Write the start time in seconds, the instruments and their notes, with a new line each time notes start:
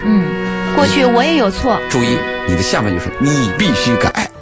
0.00 cello F#3 F#4, oboe A#4, trumpet C#5
1.51 cello B3, oboe B4, trumpet D#5
3.09 cello A#3, trumpet C#5, oboe C#5
3.59 cello B3, oboe B4, trumpet D5